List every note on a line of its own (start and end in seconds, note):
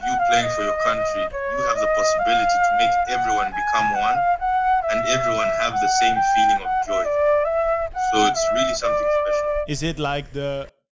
0.00 0.19 F#5
0.19 0.41 F5
0.41 1.29 D#5
1.31 1.75 C#5
1.75 2.18 D#5
2.18 3.05 F5
3.05 3.49 F#5
3.52 3.94 G#5
3.94 4.15 F#5
4.15 4.37 F5
4.39 4.81 F#5
4.81 5.69 E5
5.70 6.14 F#5
6.15 6.59 G5
6.63 6.85 F#5
6.86 7.04 E5
7.04 7.44 D5
7.44 7.88 E5
7.93 8.34 F#5
8.34 8.78 E5
8.81 9.69 D5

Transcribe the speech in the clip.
you playing for your country, you have the possibility to make everyone become one, and everyone have the same feeling of joy. So it's really something special. Is it like the